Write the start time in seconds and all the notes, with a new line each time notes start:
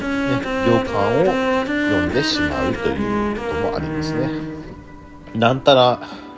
0.00 C#4
0.43 C4
0.85 A#3
1.25 C4
1.66 D4
2.13 D#4
2.34 D4
2.52 C4
2.74 A#3
2.97 G#3
3.36 A#3
3.77 D#3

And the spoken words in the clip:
ね、行間を読んでしまうということもありますね。なんたら